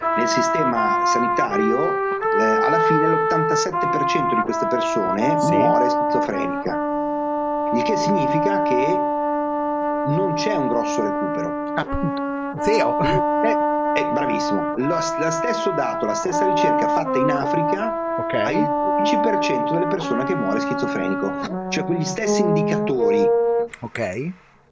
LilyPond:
\new Staff \with { instrumentName = "trombone" } { \time 4/4 \tempo 4 = 81 e'4 f'4 g'4 a'4~ | a'4 f'4 e'4 d'4~ | d'8 cis'8 d'2.~ | d'1 |
cis'4 d'2. | e'2 d'4 c'8 d'8 | e'4 d'2 cis'4~ | cis'4 fis4 gis4 ais4 | }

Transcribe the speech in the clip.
nel sistema sanitario, eh, alla fine l'87% di queste persone Sì. muore schizofrenica. Il che significa che non c'è un grosso recupero. Appunto, zero. È, è bravissimo. Lo, lo stesso dato, la stessa ricerca fatta in Africa Ok. hai il 12% delle persone che muore schizofrenico, cioè quegli stessi indicatori. Ok.